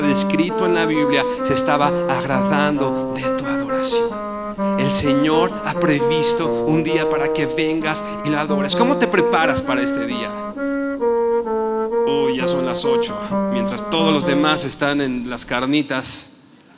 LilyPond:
\new Staff \with { instrumentName = "bassoon" } { \time 4/4 \tempo 4 = 131 g4 a4 b4 c'4 | f4 g4 c4 c'8 cis'8 | c'8 ais8 gis4 g4 c'8 ais8 | gis8 f8 ais4 ais,4 dis4~ |
dis4 gis4. g8 f4 | ais8 c'8 cis'4 gis4 cis'4 | ais4 a4 ais4 f4 | ais8 gis8 g4 gis8 g8 f4 | }